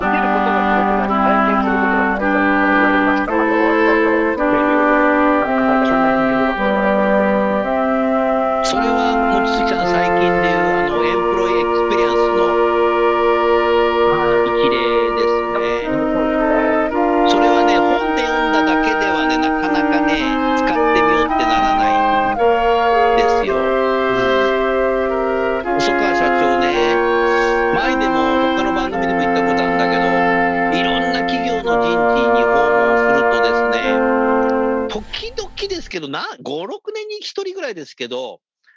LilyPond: <<
  \new Staff \with { instrumentName = "flute" } { \time 4/4 \tempo 4 = 55 g'4. a'8 b'4 c''4 | d''4 e''4 d''4 e''4 | f''2 d''2~ | d''2~ d''8 dis''4 f''8~ |
f''8 g''2 gis''4 g''8~ | g''8 f''4 e''2 f''8~ | f''8 g''2 f''4.~ | f''4 d''2 c''4 | }
  \new Staff \with { instrumentName = "oboe" } { \time 4/4 d'4 e'8 fis'8 g'4 a'4 | g'1 | f'4 a'4 ais'2~ | ais'2. a'8 ais'8~ |
ais'2~ ais'8 c''8 d''8 dis''8 | c''8 cis''4 c''4. ais'8 gis'8~ | gis'8 cis''4 c''4 a'4.~ | a'4 f'2. | }
  \new Staff \with { instrumentName = "clarinet" } { \time 4/4 b4 c'4 d'4 e'4 | d'4 c'4 g4 c'4~ | c'4 f'2.~ | f'2~ f'8 dis'4 f'8~ |
f'8 dis'2.~ dis'8~ | dis'8 ais'8 gis'8 g'2 f'8~ | f'4. e'4 c'4.~ | c'4 ais2 c'4 | }
  \new Staff \with { instrumentName = "bassoon" } { \time 4/4 g2. a4 | b4 c'4 b4 c'4 | a4 f4 ais2~ | ais2~ ais8 c'4 d'8~ |
d'8 dis'4. d'8 c'8 ais8 e'16 gis16~ | gis8 ais4 c'2 cis'8 | c'8 ais4 c'4 f4.~ | f4 ais2 a4 | }
>>